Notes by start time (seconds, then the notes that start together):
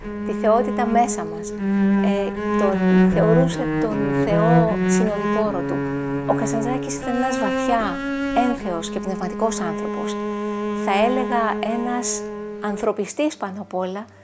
0.03 G#3
1.58 G3
2.35 G#3
2.73 F#3
3.12 E3
3.53 D#3
3.90 C#3
4.29 E3
4.69 F#3
5.07 G#3
5.45 C#3
7.01 C4
7.80 C#4
8.59 G#3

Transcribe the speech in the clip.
τη θεότητα μέσα μας. Ε, τον θεωρούσε τον Θεό συνοδοιπόρο του. Ο Καζαντζάκης ήταν ένας βαθιά ένθεος και πνευματικός άνθρωπος. Θα έλεγα ένας ανθρωπιστής πάνω απ' όλα,